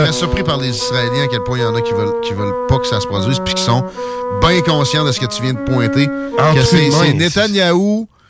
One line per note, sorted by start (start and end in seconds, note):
0.00 0.78 B2
0.78 1.56 B3
1.56 2.35 A#3
2.35 3.13 B3
3.13 3.92 F#3
3.94 5.12 B3
5.15 5.52 G#3
5.52 6.31 C#4
6.31 7.10 A#3